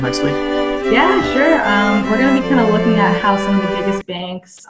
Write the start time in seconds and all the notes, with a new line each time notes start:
0.00 B3 D4 G4 D5
0.80 C4 E5
1.21 B3 D4
1.61 A3 C4 C5 F5
2.04 G3 E5
2.40 F3 A4 D5
3.20 G3 G4 B4